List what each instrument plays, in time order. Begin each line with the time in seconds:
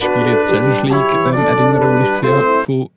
0.00 tuba B3, trombone D4, horn F#4, trumpet B4
0.22 tuba A3
0.46 tuba G3, horn G4
0.89 tuba F#3, trombone E4, trumpet C#5
1.11 tuba E3
1.31 tuba F#3, trombone D4, horn A4, trumpet D5
1.78 tuba G3, trumpet B4
1.99 horn G4
2.21 tuba A3, trombone C4, horn F4, trumpet C5
2.45 horn E4